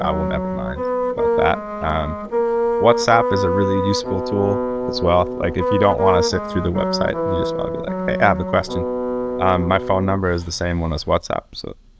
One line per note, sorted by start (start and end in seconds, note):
0.00 0.74 F#3
0.74 1.13 B3
1.16 1.51 A#3
1.51 2.28 G#3
2.30 3.07 A#3
3.07 4.02 B3
4.02 5.56 B2
5.57 5.96 B3
5.97 6.30 A#3
6.30 6.69 G#3
6.73 7.11 F#3
7.11 7.86 E3
7.86 8.63 F#3
8.66 10.20 B2